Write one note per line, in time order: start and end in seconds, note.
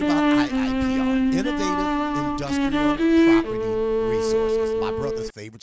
0.00 0.48 D4
0.49 1.44 C4
1.44 2.42 D4
2.47 2.72 C#4
2.72 2.96 D4
2.98 3.44 E4
3.44 5.28 A3